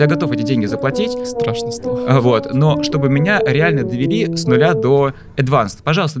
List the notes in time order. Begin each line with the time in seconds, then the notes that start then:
0.00 D4
0.68 C#4
0.91 B3
1.34 A#3
1.83 B3
2.22 C#4
2.69 D4
2.92 C#4
3.15 B3
3.35 A3
3.57 G#3
3.79 F#3
4.00 E3
4.45 A3